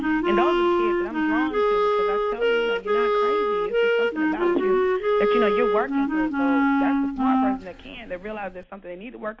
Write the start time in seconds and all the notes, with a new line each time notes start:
0.00 D#4
0.21 F4
1.10 D#4
1.50 G#4
2.37 A#4
2.84 G#4
3.70 A#4
4.12 D#4
4.37 F4
4.56 F#4
4.99 G#4
5.86 C#4
6.07 D#4
6.29 C#4
7.13 C4